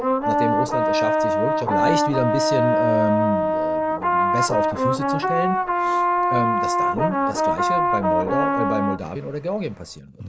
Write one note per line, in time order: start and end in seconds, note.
0.00 0.21 C4
0.21 0.68 D4
0.71 1.65 D#4
1.69 2.12 D4
2.12 4.01 D#4
4.02 4.49 F4
4.51 4.75 D#4
4.75 4.98 C4
4.98 5.21 C#4
5.21 5.66 F#4
5.66 6.96 F4
6.98 7.10 D#4
7.10 7.34 C#4
7.35 7.57 D#4
7.57 8.02 F4
8.02 8.25 D#4
8.28 8.99 C#4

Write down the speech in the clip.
nachdem Russland es schafft, sich wirklich vielleicht wieder ein bisschen ähm, äh, besser auf die Füße zu stellen, ähm, dass dann das Gleiche bei, Moldau, äh, bei Moldawien oder Georgien passieren wird.